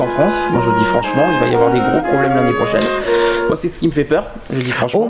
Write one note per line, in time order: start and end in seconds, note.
0.00 0.51 G#3
0.00 1.01 F4
0.00 0.50 B4
0.00 0.54 G#5
0.51 1.00 F#3
0.51 1.02 A#4
0.51 1.03 A#5
1.00 1.51 G#3
1.00 1.51 D#4
1.00 1.53 C5
1.00 1.50 G#5
1.50 1.75 A#3
1.50 1.78 C#4
1.50 2.02 A#4
1.50 2.01 F#5
1.75 2.00 C4
1.75 2.03 D#4
2.01 2.54 C#4
2.01 2.16 F4
2.01 2.28 G#4
2.01 2.51 F5
2.16 2.28 F#4
2.29 2.79 G#4
2.29 2.75 C#5
2.54 3.04 G#3
2.54 3.02 D#5
2.75 3.03 F#4
2.75 3.01 C5
3.02 3.55 A#3
3.02 3.53 F4
3.02 3.55 A#4
3.02 3.52 C#5